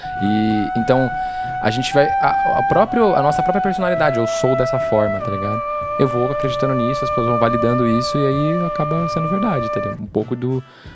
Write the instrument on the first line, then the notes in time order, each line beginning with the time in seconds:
flute
0.00 F#5
1.89 G5
2.85 F#5
3.78 E5
5.19 D5